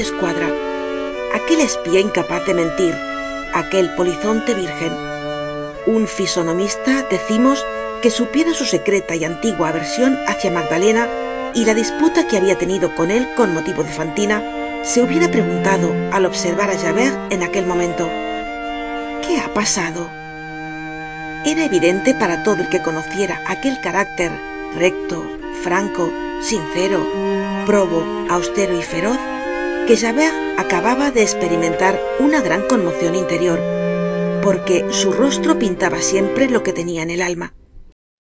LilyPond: <<
  \new Staff \with { instrumentName = "violin" } { \time 4/4 \tempo 4 = 52 d''2 e''4 fis''4~ | fis''4 e''2. | f''2 gis''4 g''4 | f''2 e''4 f''4~ |
f''4 g''2.~ | g''2 ais''2~ | ais''4 gis''4 g''4 f''4 | dis''8 d''2~ d''8 c''4 | }
  \new Staff \with { instrumentName = "violin" } { \time 4/4 a'4 b'8 d''4 e''4 d''16 cis''16 | d''4 cis''2. | d''2 ais'2~ | ais'4 a'4 ais'4 c''4 |
ais'1~ | ais'2. dis''4~ | dis''8 d''8 c''4 ais'8 dis''8 c''4~ | c''2 b'4 g'4 | }
  \new Staff \with { instrumentName = "viola" } { \time 4/4 fis'2 a'2~ | a'1~ | a'4 ais'4 f'4 dis'4 | d'4 c'4 g'4 f'8 dis'8 |
d'4 dis'2.~ | dis'4 g'4 f'4 g'4 | f'4 dis'8 f'8 g'4 gis'4 | g'4 gis'4 g'8 f'8 e'4 | }
  \new Staff \with { instrumentName = "cello" } { \time 4/4 d'8 cis'8 b4 cis'4 d'4 | d4 a2. | d'4 ais8 c'8 d'8 ais8 dis'4 | ais4 f4 g4 a4 |
ais4 dis2.~ | dis4 dis'4 d'4 dis'8 g8 | gis8 ais8 c'8 d'8 dis'8 c'8 gis8 ais8 | c'4 f4 g4 c4 | }
>>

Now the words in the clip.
escuadra aquel espía incapaz de mentir aquel polizonte virgen. Un fisonomista decimos que supiera su secreta y antigua aversion hácia magdalena y la disputa que habia tenido con él con motivo de fantina se hubiera preguntado al observar á javert en aquel momento. Qué ha pasado era evidente para todo el que conociera aquel carácter recto franco sincero probo austero y feroz que javert acababa de esperimentar una gran conmocion interior porque su rostro pintaba siempre lo que tenia en el alma.